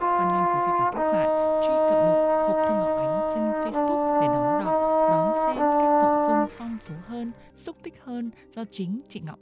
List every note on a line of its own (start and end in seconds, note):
0.00 0.92 F4
0.96 3.72 D#4
3.72 4.63 D4
4.63 5.56 D#4
5.56 6.49 D4